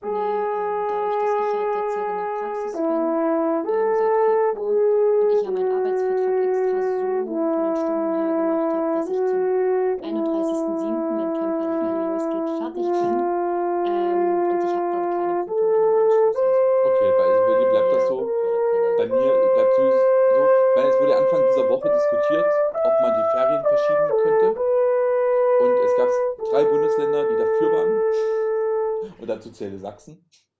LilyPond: \new Staff \with { instrumentName = "horn" } { \time 4/4 \tempo 4 = 66 gis'2. e'4 | a'4 gis'4 fis'2 | e'2 fis'4 e'4~ | e'2 f'2~ |
f'4 a'4 c''2 | ais'4 c''2. | d''4 e''4 d''8 a'8 b'4~ | b'4 a'2. | }